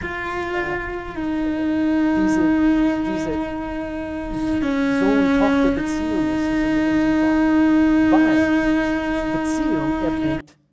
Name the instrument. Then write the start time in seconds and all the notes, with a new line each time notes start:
cello
0.02 F4
1.15 D#4
4.62 C#4
5.77 D#4